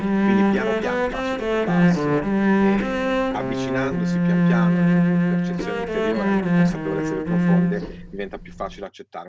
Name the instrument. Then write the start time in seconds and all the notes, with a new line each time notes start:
cello
0.00 G3
0.57 A3
0.82 B3
1.12 C4
1.39 A3
1.67 F3
1.95 D3
2.23 G3
2.81 C4
3.34 C3
3.90 F3
5.60 A#3
5.87 A3
6.15 G3
6.43 F3
6.71 D#3
7.25 F3